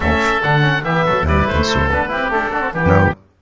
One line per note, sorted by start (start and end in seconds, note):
0.00 0.42 A3
0.00 0.42 C#4
0.00 0.82 A4
0.00 0.42 E5
0.42 0.83 D3
0.42 0.61 D4
0.42 0.84 F#5
0.61 0.82 C#4
0.83 1.04 E3
0.83 1.25 B3
0.83 1.05 G4
0.83 1.26 E5
1.05 1.26 F#3
1.05 1.26 A4
1.25 1.47 G3
1.25 1.88 E4
1.25 1.66 B4
1.25 1.47 D5
1.47 1.89 A3
1.47 1.89 C5
1.66 2.08 A4
1.89 2.10 B3
1.89 2.08 D4
1.89 2.32 B4
2.08 2.32 C4
2.08 2.28 E4
2.08 2.51 G4
2.28 2.49 A3
2.28 2.73 D4
2.28 2.74 A4
2.51 2.60 D4
2.51 2.72 F#4
2.60 2.71 C4
2.73 3.14 E3
2.73 3.14 B3
2.73 3.14 G4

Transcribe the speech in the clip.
off, uh, and so on. Now,